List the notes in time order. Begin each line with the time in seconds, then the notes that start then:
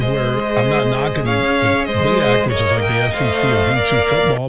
0.00 G#3 G#4 C5 D#5
1.24 C#4 C#5 F5
1.84 G#3 C5 D#5
2.48 A#3 C#5 D#5
2.80 A#4 G5
3.12 A3 C5 F5
3.74 A#3 A#4 D5